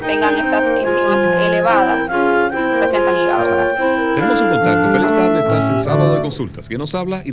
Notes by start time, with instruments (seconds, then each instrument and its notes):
0.00 clarinet D#4 G5, double bass D#4, horn A#4
0.23 double bass D4
0.40 double bass C4, horn C5
0.61 double bass A#3
0.82 double bass G#3, clarinet F4 G#5
1.03 double bass G3
1.24 double bass F3
1.67 double bass C4, clarinet E4 G5
1.88 horn A#4
2.08 double bass C#4, clarinet F4 F5, horn G#4
2.50 double bass C4, clarinet E4 G5, horn C5
2.71 double bass A#3
2.90 double bass G#3, clarinet F4 G#5
3.36 double bass A#3, horn C#5, clarinet G5
3.75 double bass C4, clarinet E4, horn C5
3.98 horn A#4
4.18 double bass D4, horn A4, clarinet F5
4.60 double bass F3, clarinet D4
4.83 double bass G3
5.01 double bass A3, clarinet E5
5.44 double bass A2, clarinet C#4
5.67 horn G4
5.84 double bass D3, clarinet A3 D5, horn F#4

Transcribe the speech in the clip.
tengan estas enzimas elevadas presentan hígado graso. Tenemos un contacto. Feliz tarde, estás en sábado de consultas. ¿Quién nos habla y